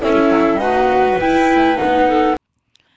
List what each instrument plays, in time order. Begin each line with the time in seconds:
0.00 double bass C#4, viola E4, clarinet A4, flute E5
0.56 double bass D#4, viola F#4, clarinet B4, flute F#5
1.19 double bass E4, viola E4, flute G5
1.76 viola D#4, flute F#5
1.82 double bass B3
2.07 clarinet A4